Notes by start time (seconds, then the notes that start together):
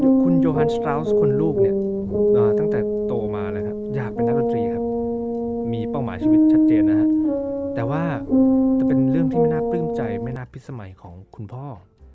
0.00 C4
0.55 A#3
1.04 G#3
1.55 G3
2.12 G#3
4.16 A#3
6.21 D#4
7.24 C#4
8.30 C4
9.32 A#3